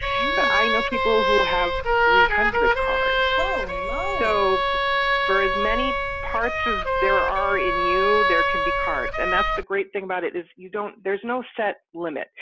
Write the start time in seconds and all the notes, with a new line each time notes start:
0.01 C#5
0.91 C5
1.84 A#4
2.29 G#4
2.52 A#4
2.75 C5
3.67 C#5
6.41 D#5
6.85 C5
7.34 C#5
9.12 D#5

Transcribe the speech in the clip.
mm. but i know people who have 300 cards holy moly so for as many parts as there are in you, there can be cards. And that's the great thing about it is you don't, there's no set limit.